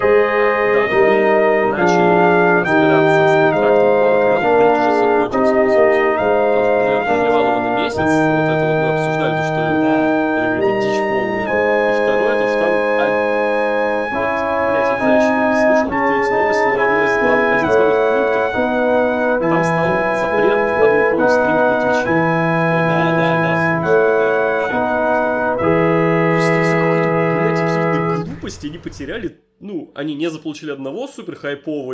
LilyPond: <<
  \new Staff \with { instrumentName = "trumpet" } { \time 4/4 \tempo 4 = 68 dis''2 f''4 g''4 | f''2 dis''4 f''4~ | f''4 g''2. | ais''4 gis''2.~ |
gis''2 a''4 gis''4 | fis''2 gis''2 | fis''4 gis''2 fis''4~ | fis''4 e''2. | }
  \new Staff \with { instrumentName = "horn" } { \time 4/4 c''4 ais'4 gis'4 g'4 | c''4 ais'8 gis'8 g'4 c''4 | ais'1~ | ais'4 c''2. |
cis''4 dis''4 gis'2 | cis''4 b'2.~ | b'2. cis''4 | b'1 | }
  \new Staff \with { instrumentName = "trombone" } { \time 4/4 gis'4 dis'4 d'4 dis'4~ | dis'4 d'4 dis'2 | d'4 dis'2.~ | dis'1 |
e'4 dis'4 cis'8 dis'8 e'4~ | e'4 dis'4 e'2 | dis'4 e'2. | dis'4 gis'2. | }
  \new Staff \with { instrumentName = "tuba" } { \time 4/4 gis4 g4 f4 dis4 | gis4 ais4 c'8 ais8 gis4 | ais4 dis2 dis'4 | g4 gis2. |
cis'4 c'4 cis'4. b8 | a4 b4 e8 fis8 gis8 a8 | b4 e2 a4 | b4 e2. | }
>>